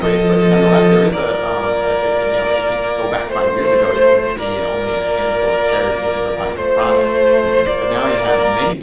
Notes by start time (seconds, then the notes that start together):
0.00 F3 F4 A4 D#5
1.11 A#3 A#4 D5
3.27 A3 C5
4.37 A#3 A#4 D5
6.55 A3 C5
7.65 A#3 D5
8.19 A#4